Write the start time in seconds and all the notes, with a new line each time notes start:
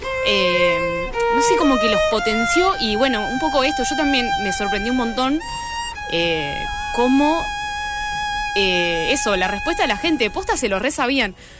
0.02 C5
1.13 A#4
1.60 D#5
2.17 F5
2.71 G5
5.39 A#5
5.95 G#5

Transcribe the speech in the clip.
eh, no sé, como que los potenció y bueno, un poco esto, yo también me sorprendí un montón eh, cómo eh, eso, la respuesta de la gente, posta se lo re sabían.